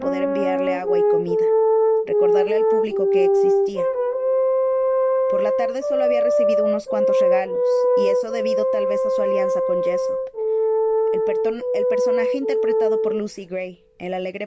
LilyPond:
\new Staff \with { instrumentName = "horn" } { \time 4/4 \tempo 4 = 145 cis'2 gis'4 a'4~ | a'4 gis'4 a'4 g'4~ | g'4 c''8 b'8 c''2~ | c''2 d''2~ |
d''8 c''4. b'2 | c''1~ | c''4 a'2. | b'2 a'2 | }